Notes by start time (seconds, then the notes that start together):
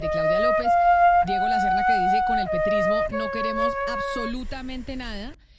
0.00 D#5
0.62 F5
1.25 F#5
2.46 D#5
3.11 C#5